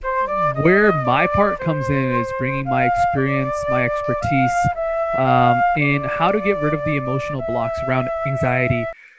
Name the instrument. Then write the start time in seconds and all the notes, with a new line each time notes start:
flute
0.03 C5
0.27 D5
0.54 D#5
1.04 D5
1.59 C5
2.65 F5
3.16 D5
4.21 F5
4.75 E5
5.25 F5
5.79 D5
7.37 E5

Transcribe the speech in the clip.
Where my part comes in is bringing my experience, my expertise, um, in how to get rid of the emotional blocks around anxiety,